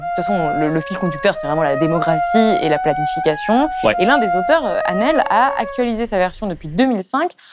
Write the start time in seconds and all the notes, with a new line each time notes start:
0.00 F5
0.65 C#5
1.32 D#5
1.94 F5
2.59 F#5
3.23 G#5
3.55 F#5
3.91 F5
4.58 D#5
5.21 C#5